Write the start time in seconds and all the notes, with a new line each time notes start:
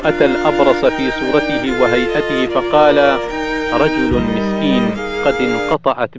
0.00 D4 F4 A#4 F5
0.82 D#4 G5
1.24 D4
1.65 F4 A4 F5
2.08 D#5
2.46 A#3 A#4 D5
3.29 D#4 G5
4.12 G3 D#5
4.93 A#3 G#4 F5
5.37 D4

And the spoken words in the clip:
أتى الأبرص في صورته وهيئته فقال رجل مسكين قد انقطعت